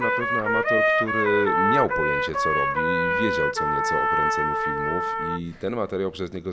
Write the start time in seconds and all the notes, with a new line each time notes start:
0.00 B4
0.20 C#5
0.45 A#4
0.64 D#5
1.06 C#5
1.25 B4
1.45 A4
1.89 B4
2.33 C#5
2.75 B4
3.55 A4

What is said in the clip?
na pewno amator, który miał pojęcie, co robi i wiedział co nieco o kręceniu filmów i ten materiał przez niego